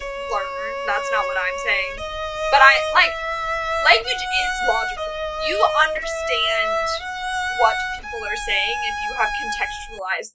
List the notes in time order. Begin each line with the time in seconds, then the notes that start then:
0.00 C#5
1.97 D#5
3.00 E5
4.04 F#5
4.96 D#5
6.02 E5
7.00 F#5
8.03 G#5